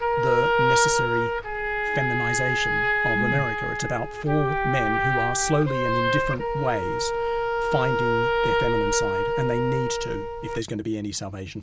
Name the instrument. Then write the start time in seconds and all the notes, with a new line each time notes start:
oboe
0.00 A#4
1.44 G#4
4.25 G4
5.65 C5
6.39 A#4